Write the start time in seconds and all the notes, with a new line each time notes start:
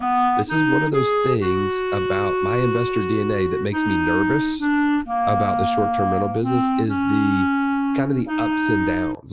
0.00 B3
0.47 D#4
0.91 G#4
1.39 F#4
3.70 D#4
4.58 D4
5.05 A#3
6.41 C4
6.85 C#4
8.25 D#4